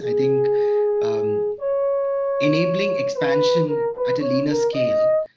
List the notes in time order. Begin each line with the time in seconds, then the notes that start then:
0.00 G#4
1.58 C#5
3.15 B4
3.68 A#4
3.96 B4
4.20 C#5
4.50 A#4
4.72 D#5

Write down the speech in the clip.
I think um, enabling expansion at a leaner scale